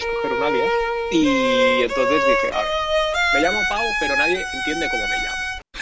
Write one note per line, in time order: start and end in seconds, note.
0.00 1.23 A#4
1.23 1.86 C5
1.88 2.51 C#5
2.52 3.14 D#5
3.14 3.43 F5
3.43 3.74 F#5
3.75 4.34 G#5
4.34 5.59 F#5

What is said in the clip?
escoger un alias y entonces dije, a ver, me llamo Pau, pero nadie entiende cómo me llamo.